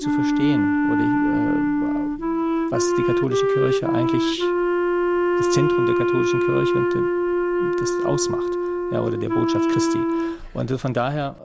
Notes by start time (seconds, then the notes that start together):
0.00 D4
2.18 E4
2.70 F4
3.28 G4
3.81 E4
4.36 F4
9.26 E4